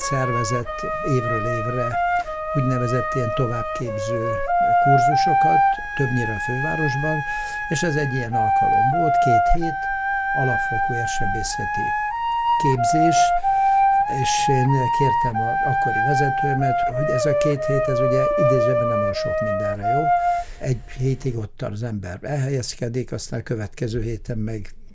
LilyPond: \new Staff \with { instrumentName = "flute" } { \time 4/4 \tempo 4 = 94 cis''4 dis''2 f''8 dis''8~ | dis''2 cis''4 f''4 | g''4 gis''2.~ | gis''4 g''4 f''4 g''4~ |
g''2 gis''4 ais''4 | f''4 g''4 gis''4 ais''4 | g''2 f''8 dis''8 d''8 dis''8 | d''2 dis''4 f''4 | }